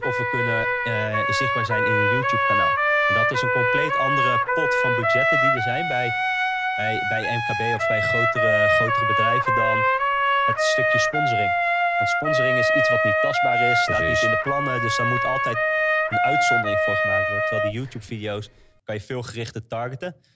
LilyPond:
\new Staff \with { instrumentName = "trumpet" } { \time 4/4 \tempo 4 = 108 b'2 cis''4 b'4 | cis''4 d''4 b'4 cis''4 | b'4 e''4 fis''2~ | fis''4 gis''4 e''4 dis''4 |
cis''4 c''4 cis''4 dis''4 | f''2 dis''2 | f''4 dis''4 cis''2 | dis''4 f''4 dis''2 | }